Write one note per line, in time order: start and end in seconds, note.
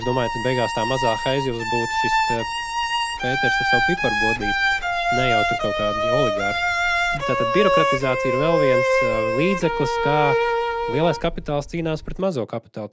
0.00 1.59 A#5
1.59 2.38 A5
2.38 3.18 A#5
3.19 3.97 G5
3.97 4.37 G#5
4.40 4.80 G5
4.81 5.59 F5
5.59 6.39 D#5
6.39 7.19 F5
7.20 8.00 C#5
8.00 9.60 C5
9.61 11.21 A#4